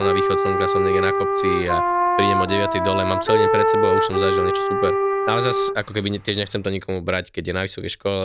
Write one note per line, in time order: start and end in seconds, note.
0.00 1.64 G4
1.67 2.47 F4
2.47 3.26 E4
3.26 4.08 A4
4.12 5.76 G4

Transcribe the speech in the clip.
na východ slnka som niekde na kopci a prídem o 9 dole, mám celý deň pred sebou a už som zažil niečo super. No ale zase ako keby tiež nechcem to nikomu brať, keď je na vysokej škole